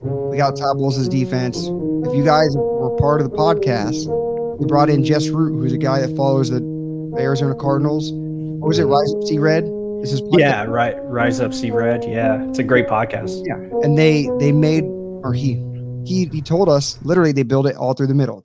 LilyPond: \new Staff \with { instrumentName = "tuba" } { \time 4/4 \tempo 4 = 118 cis2 fis4 f8 dis8 | b4 ais4. gis8 g8 dis8 | ais4 dis2.~ | dis2 ais4 dis4~ |
dis4 gis2.~ | gis4 cis'4 c'4 ais4 | c'4 cis'4 fis4 ais4 | b4 fis4 b,2 | }